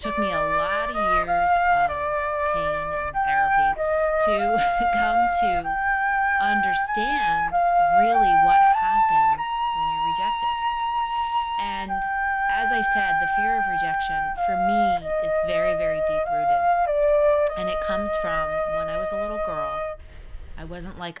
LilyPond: \new Staff \with { instrumentName = "flute" } { \time 4/4 \tempo 4 = 96 d''4. dis''8 f''4 d''4~ | d''4 g''4 dis''4 f''4~ | f''4 g''2 gis''4 | f''4 g''4 a''4 ais''4~ |
ais''2. g''4~ | g''2. f''4 | dis''2 f''4 d''4 | dis''1 | }